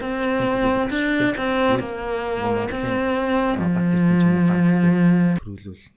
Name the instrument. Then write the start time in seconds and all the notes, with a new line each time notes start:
cello
0.00 C4
0.90 D4
1.37 C4
1.79 A#3
2.71 C4
3.58 F3